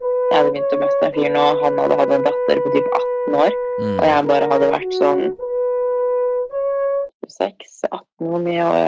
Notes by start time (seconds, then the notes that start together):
0.00 B4
0.55 C#5
1.12 B4
4.23 A#4
4.78 F#4
5.39 B4
6.50 C#5